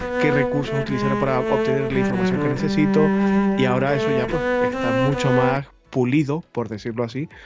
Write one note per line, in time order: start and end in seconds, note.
0.00 0.63 B3
0.65 0.87 A3
0.87 1.27 G#3
1.27 1.91 A3
1.94 2.14 G3
2.14 2.34 F#3
2.34 2.56 D3
2.59 3.86 G3
3.86 4.28 A3
4.31 4.72 B3
4.72 5.12 C4
5.12 5.55 B3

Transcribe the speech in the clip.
qué recursos utilizar para obtener la información que necesito, y ahora eso ya pues está mucho más pulido, por decirlo así,